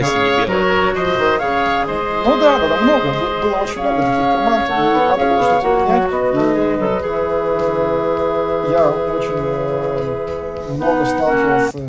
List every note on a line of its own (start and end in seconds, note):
0.00 0.43 C#3
0.00 0.48 G#4
0.00 0.47 C#5
0.00 0.47 F5
0.46 0.93 F#3
0.46 1.39 F#4
0.46 0.94 A#4
0.46 0.95 C#5
0.94 1.18 F3
0.94 1.39 C5
0.94 1.39 D#5
1.18 1.41 D#3
1.39 1.88 C#3
1.39 4.67 G#4
1.39 1.86 C#5
1.39 1.85 F5
1.86 3.75 G#3
1.86 3.74 C5
1.86 3.75 D#5
3.75 4.68 C#4
3.75 6.09 C#5
3.75 4.68 F5
4.68 4.91 A3
4.68 5.15 A4
4.68 5.15 F#5
4.92 5.15 B3
5.15 5.37 C#4
5.15 5.61 G#4
5.15 5.60 F5
5.37 5.61 B3
5.60 5.86 A#3
5.60 6.52 F#4
5.60 6.07 F#5
5.87 6.09 F#3
6.09 6.33 B3
6.09 11.24 B4
6.09 7.03 D#5
6.34 6.56 A3
6.52 6.79 G#3
6.52 6.75 G#4
6.79 7.02 F#3
6.79 7.00 A4
7.00 10.77 E3
7.00 10.75 G#4
7.00 10.78 E5
10.77 11.23 B3
10.77 11.24 D#4
10.77 11.71 F#5
11.23 11.70 A#3
11.23 11.71 C#4
11.23 11.71 F#4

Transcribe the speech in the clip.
но- сине-белая тогда еще была. ну да, да, да, много. Было очень много таких команд, и надо было что-то менять. И я очень э, много сталкивался